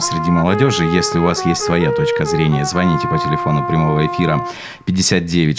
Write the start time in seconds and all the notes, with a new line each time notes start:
0.00 F4
0.46 G#4
1.36 F#4
1.59 G#4
1.80 A#4
2.24 G#4
2.51 F#4
2.73 F4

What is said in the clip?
среди молодежи. Если у вас есть своя точка зрения, звоните по телефону прямого эфира 59